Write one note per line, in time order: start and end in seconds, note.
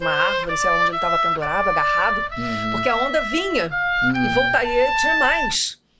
0.00 0.46 C5
0.48 0.91 D5
0.91 1.38 E5
1.41 2.30 D5
2.30 3.68 E5
3.70 4.13 F5
4.13 4.59 G5
4.63 5.55 A5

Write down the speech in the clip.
uma árvore, sei lá onde ele estava pendurado, agarrado, uhum. porque a onda vinha uhum. e voltaria, tinha mais.